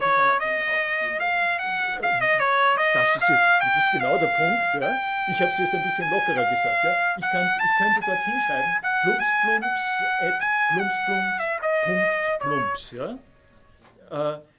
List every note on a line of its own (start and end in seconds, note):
0.00 0.39 C#5
0.39 1.19 D#5
1.19 1.58 F5
1.58 1.98 F#5
2.02 2.20 F5
2.20 2.39 D#5
2.39 2.77 C#5
2.77 3.17 D#5
3.21 3.60 F5
3.60 4.00 G5
4.00 4.80 F5
4.81 6.01 G5
6.01 6.37 G#5
6.37 7.17 F5
7.21 7.59 F#5
7.59 7.99 A5
8.01 8.81 G#5
8.82 9.19 F#5
9.19 9.59 G#5
9.61 10.40 F#5
10.40 10.79 G#5
10.79 11.39 F#5
11.39 11.59 E5
11.62 12.40 D#5
12.40 12.80 C#5